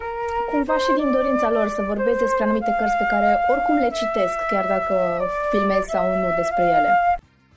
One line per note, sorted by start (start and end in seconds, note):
0.00 0.65 A#4
0.67 0.98 C5
0.98 1.95 D5
1.97 2.60 C5
2.60 3.90 F5
3.90 5.19 E5
5.19 5.85 D5
5.88 6.51 E5
6.51 7.16 F5